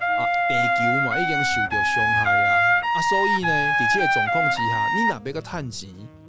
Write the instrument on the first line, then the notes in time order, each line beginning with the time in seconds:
trumpet
0.00 F5
1.10 F#5
1.70 G#5
2.25 F5
2.82 A#5
3.42 G#5
3.99 G5
4.26 F5
4.56 A#5